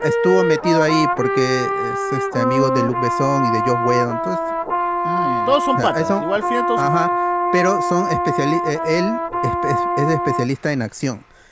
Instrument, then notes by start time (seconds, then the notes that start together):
trombone
0.00 A#4
0.61 D#4
0.87 F4
1.17 G4
2.33 C4
2.91 F4
4.08 E4
4.69 F4
5.82 E4
6.41 F4
8.74 E4
9.32 F4